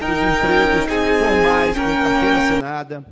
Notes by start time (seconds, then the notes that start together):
0.00 D#4 A#4 G5
0.43 C#4
0.87 C4 G#4 G#5
1.74 A#3 C#4 A#4 G5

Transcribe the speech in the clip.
dos empregos formais com carteira assinada.